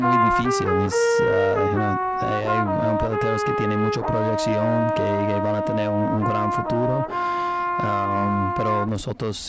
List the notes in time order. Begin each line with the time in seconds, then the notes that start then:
0.01 F4
0.44 G4
0.65 G#4
0.90 A#4
1.54 G#4
1.76 F#4
2.46 F4
2.66 D#4
3.11 G#4
4.04 D#4
6.21 F4
6.65 D#4
7.10 F4